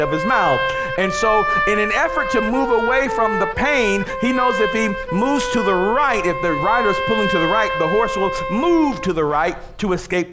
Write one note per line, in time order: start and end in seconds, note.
0.00 0.99 C5
0.99 2.01 D5
2.03 2.51 C5
2.51 3.02 A#4
3.05 3.55 A4
3.55 4.06 B4
4.08 5.06 C5
5.06 6.07 B4
6.07 9.12 C5